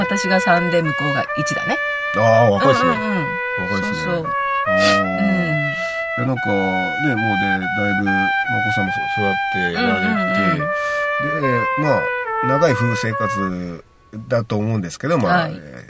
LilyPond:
\new Staff \with { instrumentName = "trumpet" } { \time 4/4 \tempo 4 = 142 b'2 cis''4 d''4~ | d''2 cis''4 b'4~ | b'2 cis''4 dis''4 | e''2. fis''4~ |
fis''4 g''4 fis''4 g''4 | fis''4 g''2 fis''4 | e''4 d''2 c''4 | b'4 a'4 b'4 cis''4 | }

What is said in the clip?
私が3で向こうが1だね。ああ若いですね、うんうん若いですね。そうそう。いやなんかねもうでだいぶまあお子さんもそ育っておられて、うんうん。でまあ長い夫婦生活だと思うんですけど、まあはい。